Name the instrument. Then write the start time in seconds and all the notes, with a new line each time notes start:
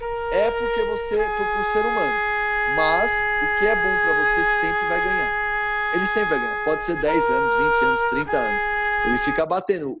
oboe
0.00 A#4
1.17 G#4
7.06 A#4
8.26 G#4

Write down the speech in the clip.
É porque você, por, por ser humano. Mas o que é bom para você sempre vai ganhar. Ele sempre vai ganhar. Pode ser 10 anos, 20 anos, 30 anos. Ele fica batendo.